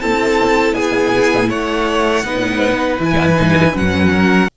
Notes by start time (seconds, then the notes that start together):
0.00 C4 E4 A4 A5
0.73 B3 G#4 G#5
1.49 A3 C#5 F#5
2.23 B3 D#4 B4
2.98 E3 E4 G#5
3.36 D#4
3.72 F#3 C#4 F#5
4.11 A#4